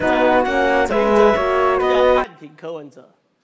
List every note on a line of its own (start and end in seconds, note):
0.00 0.46 B3
0.00 0.44 D#4
0.00 0.90 F#4
0.00 0.43 B4
0.43 0.89 A#3
0.43 0.90 C#4
0.43 0.88 F#5
0.89 1.33 G#3
0.89 1.36 G#4
0.89 1.35 B4
0.89 1.79 E5
1.35 1.80 A#3
1.35 2.24 F#4
1.35 1.78 C#5
1.78 2.24 B3
1.78 2.23 B4
1.78 2.24 D#5